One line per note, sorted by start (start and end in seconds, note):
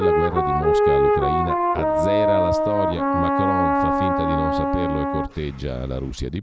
0.00 0.29 G#4
0.34 0.62 F#4
0.62 1.20 G#4
1.20 1.47 F#4
1.47 1.76 F4
1.78 2.95 D#4
2.95 5.30 C#4